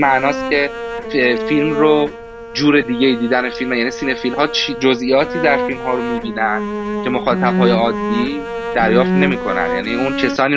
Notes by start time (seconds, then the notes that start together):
0.00 C4
0.56 A#3
1.02 A3
2.08 A#3
5.21 B3
5.72 A#3
6.22 G#3
7.30 F#3
7.79 G#3
8.27 A#3
8.81 F#3
9.32 B3
9.85 C#4